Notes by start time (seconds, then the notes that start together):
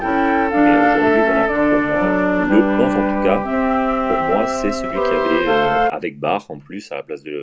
0.00 C#4 E4 A4 G5
0.50 D4 F5
0.98 A3 E5
1.21 C#4
1.47 D3 D4 D5
2.00 F#3
2.47 G3 G4 B4
3.43 C4 E5
3.49 C4
4.93 B3 G4 C5
5.44 A3 A4 F5